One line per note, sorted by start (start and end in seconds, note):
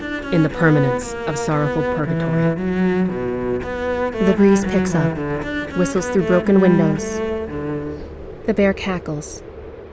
0.00 0.23 D4
0.23 0.49 C#4
0.52 1.01 B3
1.01 1.51 A#3
1.51 2.03 B3
2.06 2.57 E3
2.57 3.08 F#3
3.08 3.60 B2
3.63 4.12 B3
4.12 4.37 A3
4.37 4.63 G3
4.65 4.90 F#3
4.90 5.16 E3
5.16 5.42 D3
5.42 5.68 D4
5.70 5.96 C#4
5.98 6.19 B3
6.19 6.44 A3
6.44 6.96 G3
6.96 7.47 A3
7.47 7.99 D3